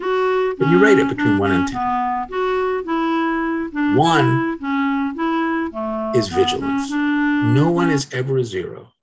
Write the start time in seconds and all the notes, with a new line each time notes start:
0.00 F#4
0.57 C#4
1.15 D4
1.41 C#4
1.71 B3
2.28 F#4
2.84 E4
3.72 D4
4.00 E4
4.58 C#4
5.14 E4
5.71 A3
6.29 B3
6.57 C#4
6.88 D4
7.72 C#4